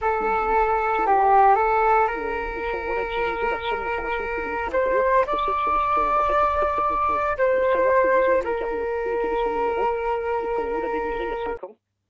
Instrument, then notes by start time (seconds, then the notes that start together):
flute
0.01 A4
1.06 G4
1.55 A4
2.07 A#4
4.72 C5
5.26 D5
7.37 C5
8.44 A#4